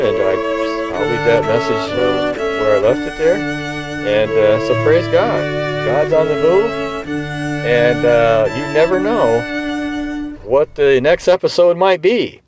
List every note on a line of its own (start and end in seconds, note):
0.00 0.96 A3
0.00 0.94 E4
0.00 0.93 C#5
0.00 0.94 C#5
0.93 1.41 D3
0.93 1.44 D4
0.93 1.90 A4
0.93 1.40 F#5
1.41 1.88 A3
1.41 1.88 C#4
1.41 1.87 E5
1.87 2.36 B3
1.87 2.35 D4
1.87 2.35 F#4
1.87 2.33 D5
2.35 2.83 A3
2.35 2.84 C#4
2.35 10.32 A4
2.35 2.82 E5
2.82 3.32 D4
2.82 4.23 D4
2.82 4.23 F#5
3.32 4.25 D3
4.23 4.72 A3
4.23 5.17 E4
4.23 4.91 C#5
4.72 5.17 A2
4.91 6.08 D5
5.17 6.11 D3
5.17 6.10 F#4
6.10 7.04 A3
6.10 7.04 C#4
6.10 7.04 E5
7.04 8.45 D3
7.04 8.45 D4
7.04 8.44 F#5
8.44 8.88 C#4
8.44 8.94 E4
8.44 8.91 A5
8.88 10.29 D4
8.88 10.32 F#5
8.95 10.35 D4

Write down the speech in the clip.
And I, I'll leave that message uh, where I left it there, and uh, so praise God. God's on the move, and uh, you never know what the next episode might be.